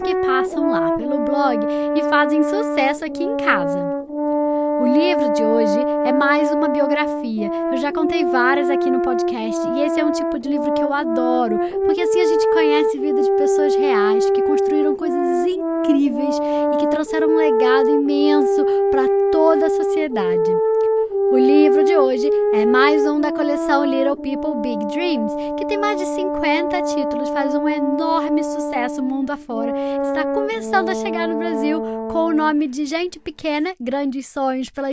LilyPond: \new Staff \with { instrumentName = "horn" } { \time 4/4 \tempo 4 = 59 fis'8 e'8 d'2 cis'4 | d'2.~ d'16 e'8 f'16~ | f'4~ f'16 e'4 d'8 e'8 f'16 g'16 a'16~ | a'8. g'2 f'8 e'8 d'16~ |
d'8. a'4 g'2 a'16~ | a'8. g'4 gis'4 e'4 d'16~ | d'1~ | d'4 cis'4 a2 | }